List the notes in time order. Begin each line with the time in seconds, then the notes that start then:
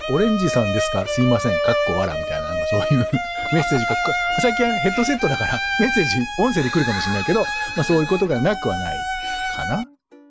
0.00 D#5
1.05 D5
2.10 D#5
3.12 F5
5.18 G5
6.19 G#5
8.30 F#5